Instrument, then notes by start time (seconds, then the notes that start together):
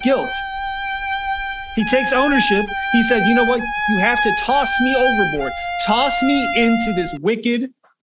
violin
0.00 G5
1.79 G#5
2.67 G5
3.58 G#5
4.48 G5
5.40 F5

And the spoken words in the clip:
guilt. He takes ownership. He says, You know what? You have to toss me overboard, toss me into this wicked